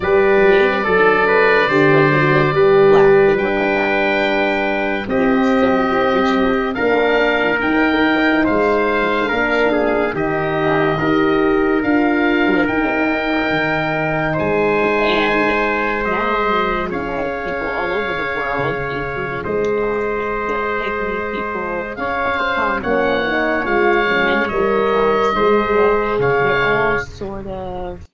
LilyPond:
<<
  \new Staff \with { instrumentName = "oboe" } { \time 4/4 \tempo 4 = 71 d''1 | g''2 dis''2 | f''4 g''4 f''2 | dis''2 f''4 g''4~ |
g''4 gis''2 dis''4 | f''2. dis''4~ | dis''2 f''4 fis''4 | f''4 dis''2 f''4 | }
  \new Staff \with { instrumentName = "trumpet" } { \time 4/4 b'4 a'8 b'8 c''4 b'4~ | b'2 g'2 | ais'2 c''4 ais'8 gis'8 | g'4 ais'2.~ |
ais'4 c''2. | cis''2. c''4~ | c''2 cis''8 c''8 cis''4~ | cis''2 c''4 cis''4 | }
  \new Staff \with { instrumentName = "horn" } { \time 4/4 g'4 a'4 g'8 fis'8 g'4 | d'2 c'2 | d'4 dis'2 d'4 | dis'4 g'4 f'4 dis'4~ |
dis'2. gis'4~ | gis'1~ | gis'2. cis'8 dis'8 | f'8 cis'8 ais'4 gis'2 | }
  \new Staff \with { instrumentName = "tuba" } { \time 4/4 g4 fis4 d4 g4~ | g2 c'2 | ais4 dis'4 gis4 ais4 | dis4 dis'4 d'4 dis'4 |
dis4 gis2. | cis'2 cis4 gis4~ | gis2 cis'4 ais4 | gis4 g4 gis4 cis4 | }
>>